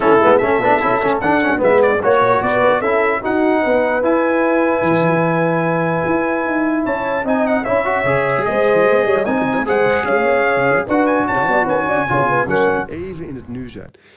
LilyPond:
<<
  \new Staff \with { instrumentName = "trumpet" } { \time 4/4 \tempo 4 = 149 a'4 e''2 fis''4 | e''8 d''8 cis''4 d''4 e''4 | fis''2 gis''2~ | gis''1~ |
gis''4 a''4 gis''8 fis''8 e''4~ | e''4 dis''2 gis''4 | fis''4 f''2 fis''8 gis''8 | a''4 gis''2 fis''4 | }
  \new Staff \with { instrumentName = "horn" } { \time 4/4 e'4 a'2. | b'4 cis''4 b'4 a'4 | fis'4 b'2.~ | b'1~ |
b'4 cis''4 dis''4 cis''4~ | cis''4 c''4. cis''8 dis''4 | c''4 cis''2 b'4 | cis''8 d''8 b'8 d''8 cis''8 b'8 ais'4 | }
  \new Staff \with { instrumentName = "trombone" } { \time 4/4 cis'8 b8 cis'8 d'8 e'8 cis'8 d'8 cis'8 | b4 fis'2 e'4 | dis'2 e'2~ | e'1~ |
e'2 dis'4 e'8 fis'8 | gis'2. dis'4 | gis'2. fis'4~ | fis'2 f'4 cis'4 | }
  \new Staff \with { instrumentName = "tuba" } { \time 4/4 a8 gis8 a8 b8 cis'8 a8 d'4 | gis4 ais4 b4 cis'4 | dis'4 b4 e'2 | e2. e'4 |
dis'4 cis'4 c'4 cis'4 | cis4 gis4. g8 c'4 | gis4 cis'2 d'4 | cis'8 b8 cis'4 cis4 fis4 | }
>>